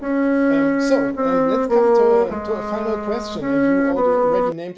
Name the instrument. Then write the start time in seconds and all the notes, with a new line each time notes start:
bassoon
0.00 C#4
1.16 C4
1.69 A#3
2.30 G#3
3.39 C#4
3.95 B3